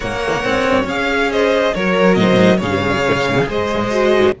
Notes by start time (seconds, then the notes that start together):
0.00 A#3 A#4 C#5 F#5
0.44 C4
0.84 C#4 G#4 F5
1.31 C5 D#5
1.73 F#3 A#4 C#5
2.14 C5 D#5
2.57 C#3 G#4 C#5 F5
3.48 G#3 C5 D#5
3.91 F#4